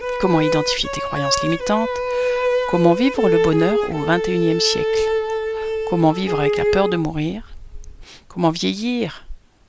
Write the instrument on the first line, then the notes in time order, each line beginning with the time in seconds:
violin
0.00 B4
0.83 C#5
1.59 B4
3.15 A4
3.52 G#4
3.92 A4
6.24 G#4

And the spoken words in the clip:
comment identifier tes croyances limitantes, comment vivre le bonheur au XXIe siècle, comment vivre avec la peur de mourir, comment vieillir